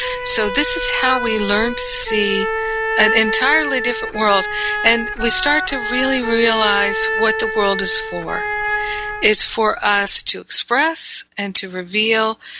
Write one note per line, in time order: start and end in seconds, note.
0.00 2.05 B4
2.05 4.12 A4
4.13 5.16 G#4
5.17 5.69 F#4
5.69 6.21 G#4
6.22 8.26 A4
8.26 9.30 G#4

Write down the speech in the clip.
So this is how we learn to see an entirely different world and we start to really realize what the world is for. It's for us to express and to reveal